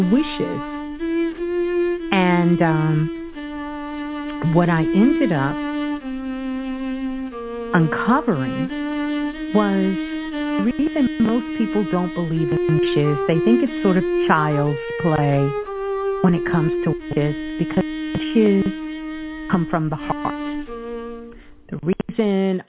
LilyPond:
\new Staff \with { instrumentName = "viola" } { \time 4/4 \tempo 4 = 90 d'4. e'8 f'4 e'4~ | e'4 d'2 e'4 | d'4 c'2 ais4~ | ais8 c'8 d'4 dis'4. d'8 |
dis'2~ dis'8 f'4 g'8 | f'8 dis'8 f'8 g'16 gis'16 ais'4 gis'8 g'8~ | g'8 f'4 dis'2~ dis'8~ | dis'2 d'4 ais4 | }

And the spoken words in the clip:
wishes. And um, what I ended up uncovering was the reason most people don't believe in wishes. They think it's sort of child's play when it comes to wishes because wishes come from the heart. The reason